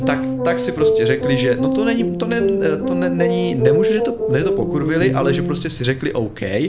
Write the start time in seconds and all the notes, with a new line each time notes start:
0.00 C4
0.37 B3
0.78 A3
1.20 B3
1.58 C4
1.98 F3
2.39 G3
2.81 C4
3.18 A#3
3.59 A3
3.97 A#3
4.19 A3
4.40 G3
4.60 F3
4.78 D#3
4.99 C3
5.18 F3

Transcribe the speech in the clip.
Tak, tak si prostě řekli, že no to není, to, ne, to ne, není, nemůžu, že to, ne to pokurvili, ale že prostě si řekli OK,